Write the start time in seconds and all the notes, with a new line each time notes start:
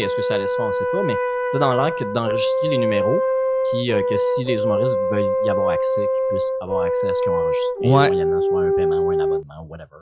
0.00 B4
2.23 C5
3.88 B4
4.45 C5
6.67 B4
7.76 G4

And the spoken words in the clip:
Est-ce que ça allait se faire, on sait pas, mais c'était dans l'air que d'enregistrer les numéros, puis euh, que si les humoristes veulent y avoir accès, qu'ils puissent avoir accès à ce qu'ils ont enregistré, Ouais. moyennant soit un paiement ou un abonnement ou whatever.